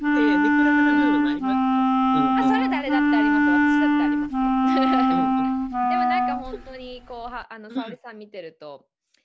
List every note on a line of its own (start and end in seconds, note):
0.00 1.39 D4
1.39 2.82 C4
2.86 4.29 D4
4.29 5.70 C4
5.70 6.41 B3